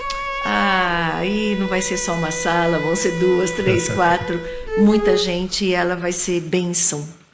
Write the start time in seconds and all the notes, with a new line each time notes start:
0.00 C#5
0.91 B4
4.66 A4
4.88 G#4